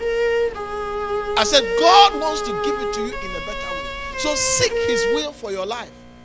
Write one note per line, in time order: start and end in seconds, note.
0.00 0.52 A#4
0.55 1.58 G#4
1.58 2.08 A#4
2.08 3.12 G#4
3.12 4.13 C#5
4.13 4.65 C5
4.70 5.22 A#4